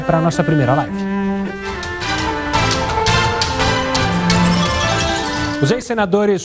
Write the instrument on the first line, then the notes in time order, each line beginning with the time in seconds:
cello
0.00 C4
0.31 D4
0.88 G3
1.48 G4
1.75 F4
2.04 D#4
2.31 D4
2.64 C4
2.88 A#3
3.47 C4
4.05 F3
4.63 F4
4.92 E4
5.21 D4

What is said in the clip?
para a nossa primeira live. Os ex-senadores